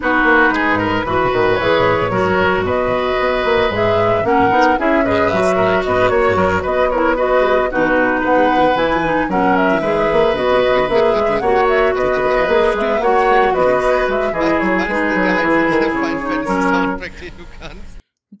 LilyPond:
<<
  \new Staff \with { instrumentName = "flute" } { \time 4/4 \tempo 4 = 113 b'2. cis''4~ | cis''4 dis''2 e''4 | fis''4 e''8 dis''8 e''4 dis''8 cis''8~ | cis''8 dis''8 cis''8 dis''4 b'4 fis''8~ |
fis''8 gis''4 fis''8 e''4. dis''8~ | dis''8 e''4 fis''8 e''8 dis''4. | e''8 fis''4 dis''4 e''8 dis''8 cis''8 | b'2 cis''2 | }
  \new Staff \with { instrumentName = "oboe" } { \time 4/4 fis'4 gis'8 ais'8 b'2 | ais'4 b'2. | ais'4 gis'8 b'4 ais'8 b'8 cis''8 | ais'8 b'8 ais'8 b'4 fis'4 b'8~ |
b'4. ais'4 b'4.~ | b'4. cis''4 b'4.~ | b'8 cis''4 b'4. gis'4~ | gis'2. ais'4 | }
  \new Staff \with { instrumentName = "clarinet" } { \time 4/4 dis'2 fis'4 gis'4 | fis'2. gis'4 | cis'8 dis'8 e'8 gis'8 fis'2~ | fis'4 e'8 fis'4 dis'4.~ |
dis'8 e'8 dis'8 cis'4 gis'4 fis'8~ | fis'8 gis'4 fis'2 gis'8~ | gis'8 fis'2~ fis'8 e'4 | dis'4 e'4. dis'8 cis'4 | }
  \new Staff \with { instrumentName = "bassoon" } { \time 4/4 b8 ais8 gis4 e8 dis8 e4 | fis4 b,4 b8 ais8 gis4 | ais8 b8 cis'4 fis4 b8 ais8 | fis8 b2 b,4 b8~ |
b8 e4 fis4 gis8 ais8 b8~ | b8 ais8 gis8 ais4 b4 ais8 | gis8 ais4 b4 gis8 e8 fis8 | gis8 fis8 e8 dis8 cis4 fis4 | }
>>